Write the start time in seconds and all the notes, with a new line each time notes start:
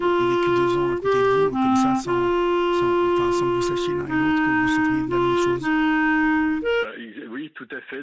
0.00 F4
1.02 G4
1.51 C4
2.05 F4
4.06 D#4
5.08 F4
5.59 D#4
6.61 A#4